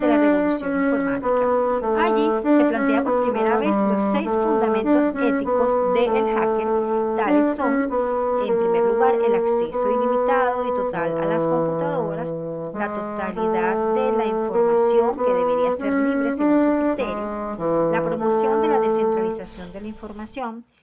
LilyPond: \new Staff \with { instrumentName = "bassoon" } { \time 4/4 \tempo 4 = 99 d'4 cis'4 b4 a4 | d'8 cis'8 b8 a8 g4 a4 | d'8 cis'8 b4 a2 | d'8 cis'8 b4 ais2 |
b2 e2~ | e4 gis4 a2 | ais4 b4 cis'4 d'4 | gis4 e4 a2 | }